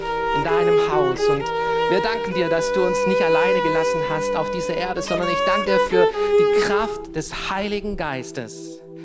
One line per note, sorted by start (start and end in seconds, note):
0.00 0.46 A#4
0.48 0.91 G#4
0.91 1.14 F#4
1.17 1.40 G#4
1.40 2.31 A#4
2.31 4.95 B4
4.95 5.06 C#5
5.07 5.19 D#5
5.22 5.66 C#5
5.66 5.89 B4
5.91 6.13 A4
6.13 7.06 G#4